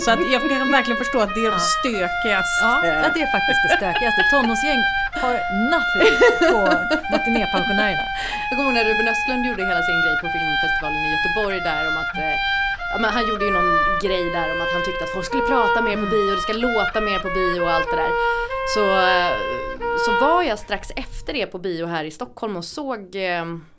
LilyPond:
\new Staff \with { instrumentName = "oboe" } { \time 4/4 \tempo 4 = 94 cis''2 dis''4 f''4~ | f''4 g''4 gis''4 g''4 | f''2. g''4~ | g''4 gis''2 f''4 |
g''4 gis''4 f''4 g''4 | f''8 dis''8 d''4 c''2 | ais'4 dis''4 f''8 dis''8 cis''8 c''8 | ais'4 c''2 ais'4 | }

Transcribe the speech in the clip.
Så att jag kan verkligen förstå att det är de stökigaste. Ja, ja, det är faktiskt det stökigaste. Tonårsgäng har nothing på matinépensionärerna. Jag kommer ihåg när Ruben Östlund gjorde hela sin grej på filmfestivalen i Göteborg där om att eh, ja, men han gjorde ju någon grej där om att han tyckte att folk skulle prata mer på bio, det ska låta mer på bio och allt det där. Så, eh, så var jag strax efter det på bio här i Stockholm och såg, eh,